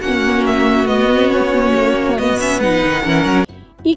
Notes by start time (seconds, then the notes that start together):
0.00 A#3 C#4 F#4 F#5
0.46 E5
0.85 B3 D#5
1.29 C#4 C#5
1.74 A#3
2.16 B3 D#5
2.39 C#4 E5
2.59 D#4 B4 F#5
2.84 D#3
3.03 E3 C#4 A#4
3.24 F#3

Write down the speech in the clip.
que vinha na minha mente, no meu coração. E